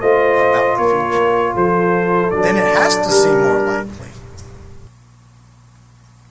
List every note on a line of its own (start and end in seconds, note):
0.00 0.77 A3
0.00 2.32 F4
0.00 0.77 C5
0.00 0.77 D#5
0.77 1.54 A#3
0.77 1.54 A#4
0.77 1.54 C#5
1.54 2.31 F3
1.54 3.06 A4
1.54 2.30 C5
2.30 3.08 F#3
2.30 3.86 D4
2.30 3.07 D5
3.06 3.87 G3
3.06 3.83 G4
3.06 3.87 A#4